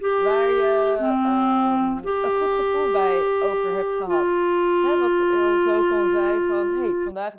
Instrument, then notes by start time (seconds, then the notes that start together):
clarinet
0.00 G4
0.98 C4
2.03 G4
4.06 F4